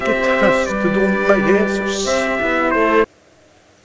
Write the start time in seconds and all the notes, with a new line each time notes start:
0.00 C4 G4 C5 E5
0.65 G3 B4 D5
2.04 C4 C5 E5
2.39 B3 E4
2.70 A3 A4 C5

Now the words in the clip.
ikke trøste dem med Jesus?